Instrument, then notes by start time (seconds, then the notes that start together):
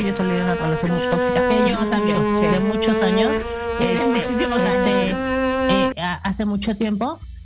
cello
0.00 A#3
0.88 B3
1.74 G#3
2.57 A3
3.40 A#3
4.23 B3
5.10 C4